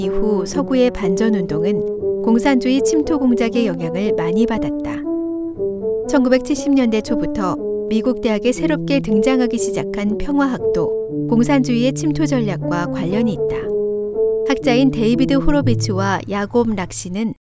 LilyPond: \new Staff \with { instrumentName = "tuba" } { \time 4/4 \tempo 4 = 119 g4 fis4 g4 gis4 | g4. a8 b8 g8 c'8 b8 | a4 d'4 e'4 g8 a8 | b4 cis'4 d'4 gis4~ |
gis4 e4 a4 g4 | fis4 a4 d2~ | d4 d'8 c'8 b8 a8 gis4 | a4 d4 e4 a,4 | }